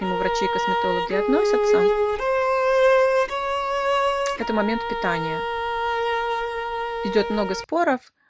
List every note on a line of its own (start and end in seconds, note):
0.00 1.09 A#4
1.10 2.19 G#4
2.19 3.28 C5
3.29 4.38 C#5
4.40 7.64 A#4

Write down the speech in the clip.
нему врачи и косметологи относятся. Это момент питания. Идет много споров